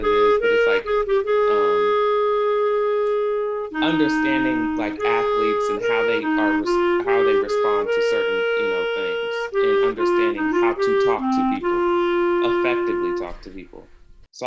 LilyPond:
\new Staff \with { instrumentName = "clarinet" } { \time 4/4 \tempo 4 = 145 gis'4 ais'4 gis'8 g'8 gis'4~ | gis'1~ | gis'4 dis'2. | gis'2 ais'4 dis'4 |
f'4 g'4 gis'4 ais'4~ | ais'2. g'4 | f'4 dis'8 f'8 g'4 c'4 | f'1 | }